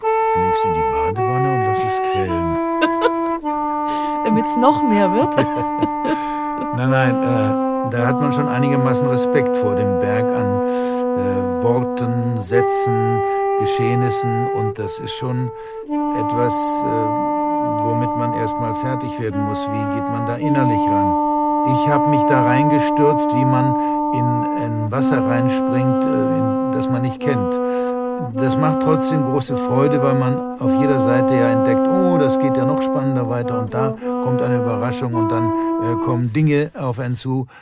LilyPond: \new Staff \with { instrumentName = "saxophone" } { \time 4/4 \tempo 4 = 53 a'4 fis'4 e'4 d'4~ | d'2 c'4 b4~ | b2. g'4~ | g'4 a'4 d'2~ |
d'4 cis'4 d'2~ | d'2 c'2 | b4 c'4 b4 c'4~ | c'4. b16 a16 b4 e'4 | }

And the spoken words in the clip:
Ich leg's in die Badewanne und lass es quellen. Damit es noch mehr wird? nein, nein, äh, da hat man schon einigermaßen Respekt vor dem Berg an äh, Worten, Sätzen, Geschehnissen und das ist schon etwas, äh, womit man erstmal fertig werden muss. Wie geht man da innerlich ran? Ich habe mich da reingestürzt, wie man in ein Wasser reinspringt, äh, in, das man nicht kennt das macht trotzdem große Freude, weil man auf jeder Seite ja entdeckt, oh, das geht ja noch spannender weiter und da kommt eine Überraschung und dann äh, kommen Dinge auf einen zu.